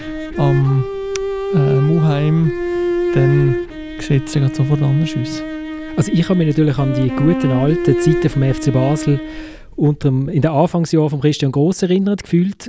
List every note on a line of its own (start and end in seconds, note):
0.00 0.31 D#4
0.33 0.64 F4
0.64 2.43 G4
2.43 3.66 F4
3.69 6.75 D#4
6.77 7.07 D4
7.07 7.68 C4
7.68 8.29 F4
8.30 9.52 D#4